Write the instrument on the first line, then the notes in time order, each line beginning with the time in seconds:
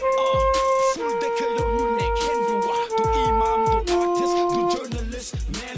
saxophone
0.00 C5
0.98 A#4
2.87 A4
3.82 F4